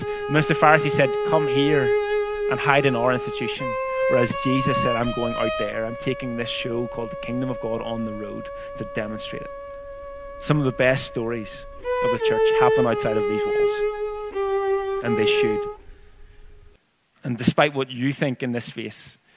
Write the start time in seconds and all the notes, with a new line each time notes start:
0.00 G#4
3.57 C5
4.31 C#5
5.03 D#5
5.72 C#5
11.83 B4
12.19 A4
12.89 G#4
14.33 G4
15.04 G#4